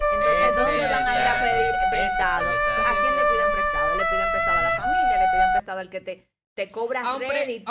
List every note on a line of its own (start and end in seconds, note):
0.00 0.80 D5
0.80 2.39 F#5
2.39 3.99 D5
3.99 4.79 E5
4.81 5.60 F#5